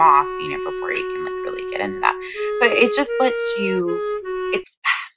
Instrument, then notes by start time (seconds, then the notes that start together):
clarinet
0.00 F#4
2.33 G#4
3.04 A#4
3.84 G#4
4.21 F#4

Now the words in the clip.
off, you know, before he can like really get into that. But it just lets you. It.